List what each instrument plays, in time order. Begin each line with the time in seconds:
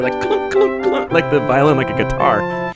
0.00 tuba B3, trombone D4, horn G4, trumpet G5
0.51 trombone C4, tuba C4, trumpet E5
0.79 trombone D4, trumpet F5
1.09 tuba C3, trombone E4, horn C5, trumpet G5
1.36 tuba D3
1.64 tuba E3
1.92 tuba C3
2.18 tuba F3, trombone F4, trumpet A5
2.49 trombone E4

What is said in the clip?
like clunk, clunk, clunk, like the violin, like a guitar.